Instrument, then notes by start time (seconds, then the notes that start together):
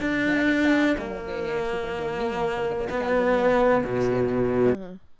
cello
0.00 D4
0.97 A#3
2.89 B3
3.84 B2